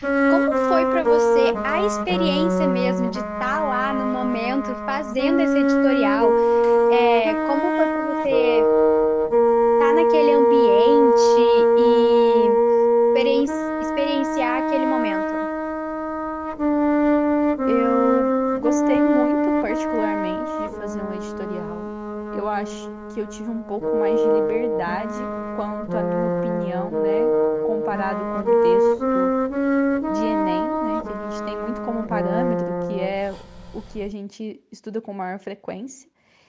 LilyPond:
\new Staff \with { instrumentName = "bassoon" } { \time 4/4 \tempo 4 = 58 cis'8 c'8 ais8 gis8 fis4 gis4~ | gis4 cis'4 ais4 dis'4 | dis4 ais2.~ | ais4 dis'2. |
d'4 c'4 d'4 dis'4 | gis2. dis4 | gis4 f4 dis4 gis8 ais8 | c'8 cis'8 dis'4 gis4 f4 | }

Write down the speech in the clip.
como foi para você a experiência mesmo de estar tá lá no momento fazendo esse editorial? É, como foi para você estar tá naquele ambiente e experienciar aquele momento? Eu gostei muito, particularmente, de fazer um editorial. Eu acho que eu tive um pouco mais de liberdade quanto à minha opinião, né, comparado com um texto de Enem, né, que a gente tem muito como parâmetro, que é o que a gente estuda com maior frequência.